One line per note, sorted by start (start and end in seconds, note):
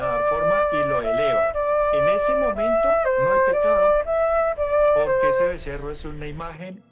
0.00 1.01 D5
1.02 1.53 E5
1.53 2.54 D5
2.55 3.05 E5
3.05 3.52 C5
3.52 4.03 D5
4.05 4.55 E5
4.57 5.05 D5
5.05 5.56 C5